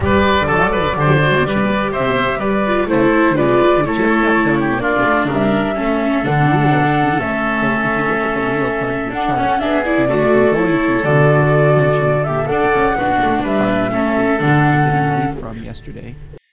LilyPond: <<
  \new Staff \with { instrumentName = "flute" } { \time 4/4 \tempo 4 = 125 d''1 | e''4 d''4 c''4 d''4 | cis''2 d''4 e''4~ | e''4 fis''2 e''4~ |
e''2. fis''4 | e''8 d''4. cis''4 d''4~ | d''4. e''8 fis''2 | e''2 fis''2 | }
  \new Staff \with { instrumentName = "oboe" } { \time 4/4 b'4 a'8 b'8 c''4 b'4 | c''4 b'4 a'4 b'4 | a'4. g'8 f'4 ais'4 | a'1~ |
a'1 | gis'4 a'2.~ | a'2 d''4 fis'4 | b'4 a'2. | }
  \new Staff \with { instrumentName = "viola" } { \time 4/4 g'4 a'4 g'8 fis'8 g'4~ | g'4. f'8 e'4 f'4 | e'2 d'2 | cis'4 d'2 cis'4~ |
cis'2. d'8 cis'8 | d'8 e'8 fis'4 e'4 fis'4~ | fis'4. g'8 a'4 d'4~ | d'4 cis'4 d'4 cis'4 | }
  \new Staff \with { instrumentName = "double bass" } { \time 4/4 g4 fis4 d4 g4 | c'4 g4 a4 gis4 | a2 ais8 a8 g4 | a4 d2 a4~ |
a2. d'8 cis'8 | b4 a2 d4~ | d2 d'8 cis'8 b8 a8 | g4 a4 d2 | }
>>